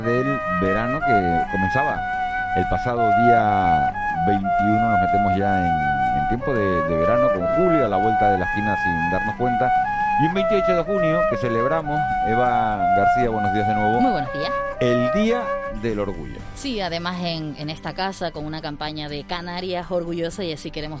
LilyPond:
\new Staff \with { instrumentName = "flute" } { \time 4/4 \tempo 4 = 122 dis''2 f''8 fis''8 gis''4 | fis''2 f''4 fis''4 | gis''8 fis''8 f''2 fis''4~ | fis''4 cis''4 d''4 e''4 |
fis''4 gis''2 fis''4 | gis''4 e''4 dis''4 cis''4 | fis''2 f''4 fis''4~ | fis''4 cis''4 dis''4 cis''4 | }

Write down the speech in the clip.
del verano que comenzaba el pasado día 21. Nos metemos ya en, tiempo de, de, verano con julio a la vuelta de la esquina sin darnos cuenta. Y un 28 de junio que celebramos, Eva García, buenos días de nuevo. Muy buenos días. El Día del Orgullo. Sí, además en, en, esta casa con una campaña de Canarias orgullosa y así queremos